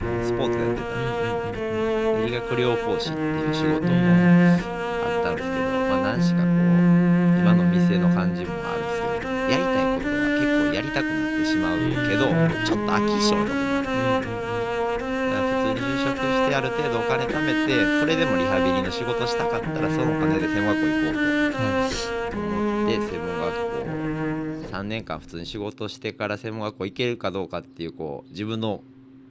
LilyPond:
\new Staff \with { instrumentName = "cello" } { \time 4/4 \tempo 4 = 78 ais,4 ais4 a4 ais4 | dis4 f4 ais4 c'4 | f2. ais4 | c'4 d'4 dis'4. d'8 |
e16 dis'16 gis4 cis'8 c'8 ais4 c'8~ | c'8 cis'8 c'8 ais4 dis'8 d'8 c'8~ | c'8 ais4 dis4 dis'4 d'8 | c'8 ais8 gis4 ais4 dis4 | }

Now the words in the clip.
スポーツやってたうんうんんで,、うん。で理学療法士っていう仕事もあったんですけど、まあ何しかこう今の店の感じもあるんですけどやりたいことは結構やりたくなってしまうけど、ちょっと飽き性なとこもあって、普通に就職してある程度お金貯めてそれでもリハビリの仕事したかったらそのお金で専門学校行こうと思って専門学校 3年間普通に仕事してから専門学校行けるかどうかっていうこう自分の